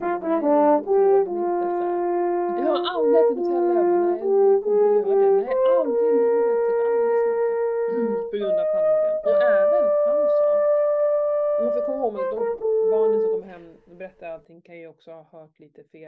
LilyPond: \new Staff \with { instrumentName = "horn" } { \time 4/4 \tempo 4 = 143 f'8 e'8 d'4 g'4 f'4~ | f'2. ais'4 | f'2 g'4 gis'4 | g'4 c''4 ais'2~ |
ais'1 | dis''2 d''2~ | d''1~ | d''4 c''8 ais'8 a'2 | }